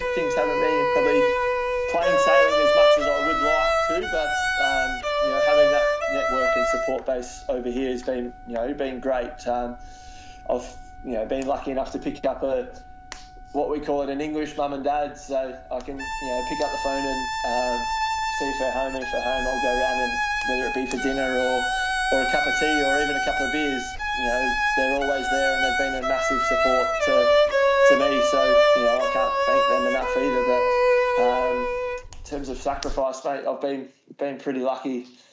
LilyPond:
\new Staff \with { instrumentName = "violin" } { \time 4/4 \tempo 4 = 60 b'2 cis''8 d''8 e''4 | fis''4 d''4 e''4 fis''4~ | fis''1~ | fis''1 |
a''2. gis''4~ | gis''4 fis''2. | gis''4 fis''4 e''4 d''8 cis''8 | d''4 cis''4 b'2 | }